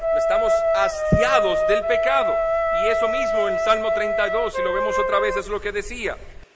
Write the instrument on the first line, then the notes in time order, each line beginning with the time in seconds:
flute
0.00 E5
0.90 D#5
1.80 E5
4.52 C5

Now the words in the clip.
estamos hastiados del pecado. Y eso mismo en Salmo 32, si lo vemos otra vez, es lo que decía.